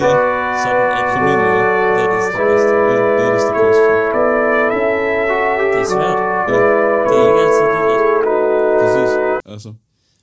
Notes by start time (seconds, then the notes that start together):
0.00 B3 F#4 B4 D5
1.19 F#3 A4
2.34 G#3 E4 B4
3.53 A3 A4 C#5
4.12 B3 D5
4.70 C#4 E5
5.28 F#4
5.58 G4
5.86 F#3 F#4 D5
6.45 G#3 E4 B4
7.04 A3 C#5
7.63 A4
7.94 G#4
8.23 D#4 F#4 B4